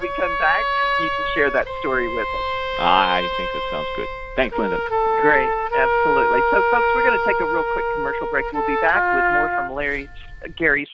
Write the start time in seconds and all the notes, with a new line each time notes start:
0.00 C#5
1.65 C5
4.51 A#4
4.90 A4
5.70 A#4
8.53 A4
8.92 F4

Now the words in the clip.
we come back, you can share that story with us. I think that sounds good. Thanks, Linda. Great, absolutely. So, folks, we're going to take a real quick commercial break. We'll be back with more from Larry Gary